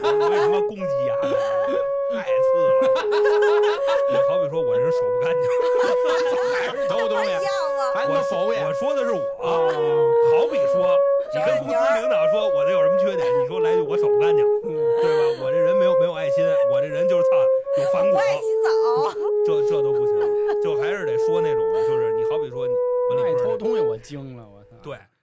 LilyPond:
\new Staff \with { instrumentName = "horn" } { \time 4/4 \tempo 4 = 80 gis'4 cis''2 c''4 | gis'4 cis''4 b'2~ | b'4 cis''2.~ | cis''8 b'8 ais'4 cis''4 dis''8 e''8 |
dis''8 cis''4 b'8 a'8 gis'4 ais'8~ | ais'8 c''4 cis''4 c''4 cis''8~ | cis''8 a'4 gis'2~ gis'8 | a'2 b'4. a'8 | }